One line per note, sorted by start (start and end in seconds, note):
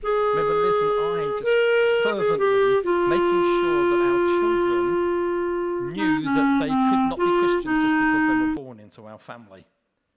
0.02 1.43 G#4
1.43 2.14 A#4
2.16 2.37 G#4
2.37 2.83 G4
2.83 5.92 F4
5.95 6.19 D#4
6.22 6.65 C#4
6.65 7.12 C4
7.17 7.63 F4
7.63 8.57 D#4